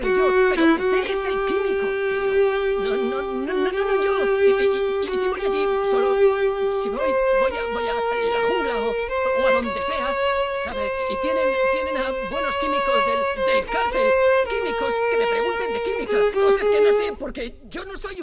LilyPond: \new Staff \with { instrumentName = "violin" } { \time 4/4 \tempo 4 = 112 fis'4 e'8 fis'8 g'2~ | g'2~ g'8 fis'8 g'4~ | g'4. fis'8 g'2~ | g'4 c''4 ais'2~ |
ais'4 c''4 cis''2 | c''2. cis''4~ | cis''4 c''8 ais'8 c''4 ais'4~ | ais'2 gis'8 g'8 gis'4 | }